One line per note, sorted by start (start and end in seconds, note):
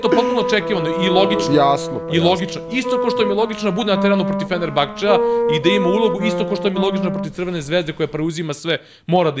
0.00 0.56 B3
0.57 2.81 E3
2.81 3.35 B3
3.35 3.91 G#3
3.92 4.48 G3
4.50 5.06 G#3
5.06 5.61 A#3
5.61 6.17 B3
6.17 6.72 F3
6.72 7.28 G3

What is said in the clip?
to potpuno očekivano i logično. Jasno, pa I jasno. logično. Isto ko što mi je logično da bude na terenu protiv Fenerbahčea i da ima ulogu, isto ko što mi je logično protiv Crvene zvezde koja preuzima sve, mora da